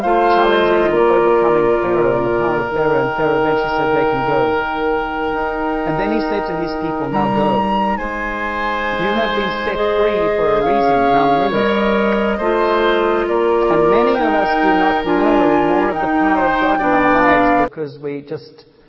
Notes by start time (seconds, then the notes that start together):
0.00 A3 F4 C5 F5
0.51 D#5
0.90 A#3 A#4 D5
1.82 A#2
2.65 D#3 D#4
2.71 G5
5.33 D#4
7.10 G3 A#5
7.97 G#3 C5 G#5
9.74 G#4 D#5
10.61 C#4 C#5 F5
11.50 G3 A#4 D#5
12.37 A3 F4 C5
13.27 A#3 A#4 D5
14.14 D#4 G5
15.04 D4 F4 G#5
15.89 D#4 G5
16.35 C5
16.78 B3 D4 D5
17.22 F5